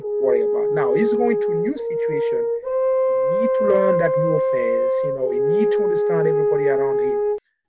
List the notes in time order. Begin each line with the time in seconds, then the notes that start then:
0.00 G#4
1.75 A#4
2.62 C5
5.22 G#4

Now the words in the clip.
to worry about. Now, he's going to a new situation. He need to learn that new offense. You know, he need to understand everybody around him